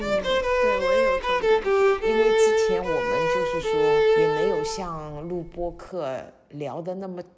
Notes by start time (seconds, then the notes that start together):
0.00 D5
0.23 C5
0.42 B4
0.79 C5
1.22 B4
1.41 A4
1.64 G4
2.01 A4
2.84 B4
3.62 A4